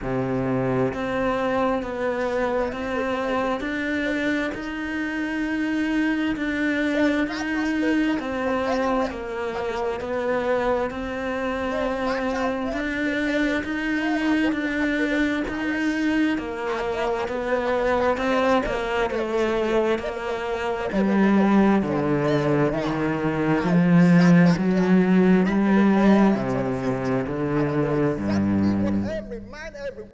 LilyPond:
\new Staff \with { instrumentName = "cello" } { \time 4/4 \tempo 4 = 66 c4 c'4 b4 c'4 | d'4 dis'2 d'4 | dis'4 c'4 ais4 b4 | c'2 d'4 dis'4 |
d'4 dis'4 ais4 b4 | c'8 ais8 a4 ais4 g4 | d4 dis4 f4 fis4 | g4 c4 d4 g,4 | }